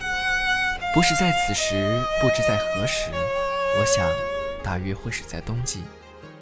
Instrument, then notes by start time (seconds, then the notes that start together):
violin
0.00 F#5
0.81 F5
1.58 D#5
3.12 C#5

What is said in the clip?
不是在此时，不知在何时。我想，大约会是在冬季。